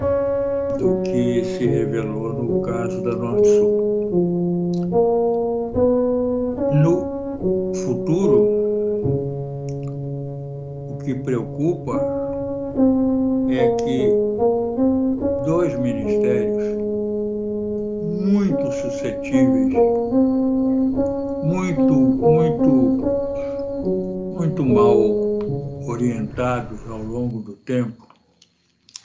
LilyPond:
\new Staff \with { instrumentName = "tuba" } { \time 4/4 \tempo 4 = 73 cis'4 fis4 cis4 fis4 | gis4 f4 ais4 b4 | cis'4 fis4 gis4 cis4~ | cis2~ cis8 cis'4 c'8~ |
c'8 ais8 gis8 ais8 c'8 cis'4 gis8~ | gis2~ gis8 cis'4 c'8 | ais8 c'4 cis'4 c'8 ais8 c'8 | cis'4 fis4 gis4 cis4 | }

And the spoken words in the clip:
do que se revelou no caso da Norte-Sul. No futuro, o que preocupa é que dois ministérios muito suscetíveis, muito, muito, muito mal orientados ao longo do tempo,